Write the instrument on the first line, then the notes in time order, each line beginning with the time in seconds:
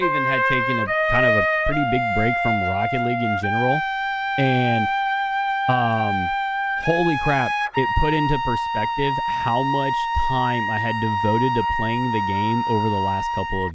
trumpet
0.00 C5
0.86 D#5
1.71 F5
3.42 G5
6.82 G#5
7.73 A#5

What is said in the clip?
even had taken a kind of a pretty big break from Rocket League in general, and um, holy crap, it put into perspective how much time I had devoted to playing the game over the last couple of